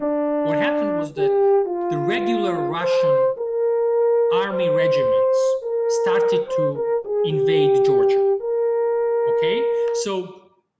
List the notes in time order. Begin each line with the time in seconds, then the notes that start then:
0.00 D4
1.16 G4
1.65 F4
2.80 C5
3.36 A#4
4.50 C5
5.62 A#4
6.46 C5
6.75 A#4
7.04 G#4
7.28 G4
8.40 A#4